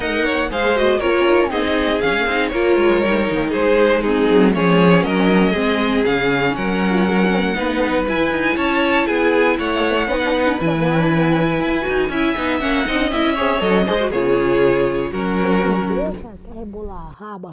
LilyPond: <<
  \new Staff \with { instrumentName = "violin" } { \time 4/4 \tempo 4 = 119 fis''4 f''8 dis''8 cis''4 dis''4 | f''4 cis''2 c''4 | gis'4 cis''4 dis''2 | f''4 fis''2. |
gis''4 a''4 gis''4 fis''4~ | fis''4 gis''2.~ | gis''4 fis''4 e''4 dis''4 | cis''2 ais'2 | }
  \new Staff \with { instrumentName = "violin" } { \time 4/4 dis''8 cis''8 c''4 ais'4 gis'4~ | gis'4 ais'2 gis'4 | dis'4 gis'4 ais'4 gis'4~ | gis'4 ais'2 b'4~ |
b'4 cis''4 gis'4 cis''4 | b'1 | e''4. dis''4 cis''4 c''8 | gis'2 fis'2 | }
  \new Staff \with { instrumentName = "viola" } { \time 4/4 ais'4 gis'8 fis'8 f'4 dis'4 | cis'8 dis'8 f'4 dis'2 | c'4 cis'2 c'4 | cis'2. dis'4 |
e'1 | dis'4 e'2~ e'8 fis'8 | e'8 dis'8 cis'8 dis'8 e'8 gis'8 a'8 gis'16 fis'16 | f'2 cis'2 | }
  \new Staff \with { instrumentName = "cello" } { \time 4/4 dis'4 gis4 ais4 c'4 | cis'8 c'8 ais8 gis8 g8 dis8 gis4~ | gis8 fis8 f4 fis4 gis4 | cis4 fis2 b4 |
e'8 dis'8 cis'4 b4 a4 | b4 e2 e'8 dis'8 | cis'8 b8 ais8 c'8 cis'4 fis8 gis8 | cis2 fis2 | }
>>